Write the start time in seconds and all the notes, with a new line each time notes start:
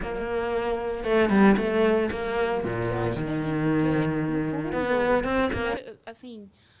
0.01 A#3
1.04 A3
1.29 G3
1.57 A3
2.11 A#3
2.64 A#2
3.16 D#3
4.72 B3
5.23 C4
5.52 A#3